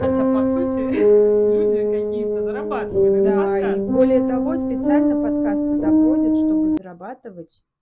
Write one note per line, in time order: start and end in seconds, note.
0.00 0.95 C4
0.95 2.88 G#3
2.93 3.87 G3
3.87 4.83 C4
4.83 5.79 D4
5.82 6.77 D#4